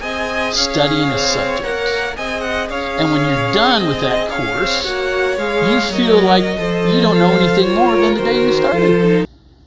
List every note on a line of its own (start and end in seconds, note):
0.00 0.56 C4
0.00 1.61 G#4
0.00 0.56 D#5
0.00 0.54 G#5
0.55 1.09 C#4
0.55 2.16 C#5
0.55 1.62 F5
1.11 1.64 C4
1.62 2.17 A#3
1.62 2.16 A#4
1.62 2.16 F#5
2.16 2.69 C4
2.16 4.84 G#4
2.16 2.69 D#5
2.16 2.40 G#5
2.40 2.67 F#5
2.69 3.76 C#4
2.69 3.77 C#5
2.69 3.76 F5
3.76 4.29 C4
3.76 4.29 D#5
4.29 4.56 C#4
4.29 6.57 C#5
4.29 4.82 F5
4.58 4.85 C4
4.84 5.37 A#3
4.84 5.38 F#4
4.84 5.37 F#5
5.37 5.89 G#3
5.37 5.91 G#4
5.37 5.92 F5
5.89 6.56 F#3
5.89 6.57 A#4
5.89 7.12 D#5
6.57 7.66 F3
6.57 7.64 A4
6.57 7.91 C5
7.14 7.61 F5
7.61 8.18 A#3
7.61 8.18 F4
7.61 8.15 C#5
7.91 8.71 A#4
8.16 8.71 D#3
8.16 8.72 F#4
8.16 9.23 C5
8.72 9.25 F3
8.72 9.01 F4
8.72 9.25 A4
9.02 9.25 D#4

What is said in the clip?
studying a subject? And when you're done with that course, you feel like you don't know anything more than the day you started.